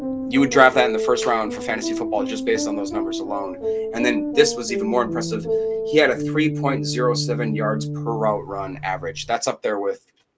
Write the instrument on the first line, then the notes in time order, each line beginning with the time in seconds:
tuba
0.00 C4
0.33 B3
0.52 A#3
0.73 A3
1.45 B3
1.81 E4
2.16 C4
2.54 D4
2.90 E4
3.25 C#4
3.60 A3
3.98 D4
4.33 A#3
4.68 G3
5.05 E3
5.44 A3
6.13 D3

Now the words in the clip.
you would draft that in the first round for fantasy football just based on those numbers alone. And then this was even more impressive. He had a 3.07 yards per route run average. That's up there with